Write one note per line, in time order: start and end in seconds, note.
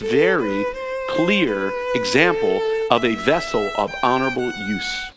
0.01 0.38 A4
0.39 0.74 B4
0.74 1.46 C5
1.46 2.18 B4
2.18 2.91 A4
2.95 3.86 E5
3.87 4.38 G5
4.38 5.11 F#5